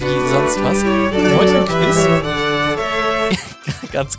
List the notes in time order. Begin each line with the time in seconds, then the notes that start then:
0.00 B3 D4 F#4 B4
0.24 A3
0.55 G3 G4
0.83 E4 C#5
1.11 F#3 F#4 A4 D5
1.65 E3 G4 B4 E5
1.95 C#5
2.21 D3 A4 D5 F#5
2.76 A3 C#5 E5